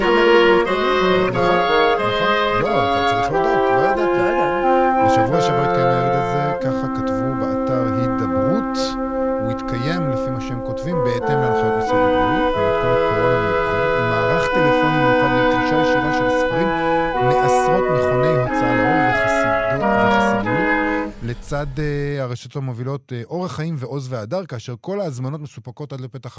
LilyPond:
<<
  \new Staff \with { instrumentName = "flute" } { \time 4/4 \tempo 4 = 91 cis''4 dis''4 f''4 dis''4 | f''4 g''4 gis''4 g''4 | f''2 g''2~ | g''1~ |
g''4 fis''2 e''4~ | e''2 fis''2~ | fis''4 gis''4 fis''4 dis''4 | gis''8 fis''8 e''4 dis''8 cis''8 b'4 | }
  \new Staff \with { instrumentName = "oboe" } { \time 4/4 ais'4 c''4 cis''4 c''4 | cis''4 c''2.~ | c''1~ | c''1~ |
c''2 b'2~ | b'1~ | b'1 | gis'2 ais'4 gis'4 | }
  \new Staff \with { instrumentName = "clarinet" } { \time 4/4 f'4 fis'4 gis'2~ | gis'4 g'4 f'4. e'8 | a'2 e'2~ | e'1~ |
e'2 dis'4 gis'4~ | gis'2 dis'2~ | dis'4 e'4 fis'2 | dis'4 cis'4 ais4 dis'4 | }
  \new Staff \with { instrumentName = "bassoon" } { \time 4/4 ais4 gis8 fis8 f8 dis8 gis4 | cis4 e'4 f'4 c'4 | f2 c'2~ | c'1~ |
c'8 b8 a4 b4 e4~ | e2 b2~ | b4 e4 b2 | c'4 cis'4 g4 gis4 | }
>>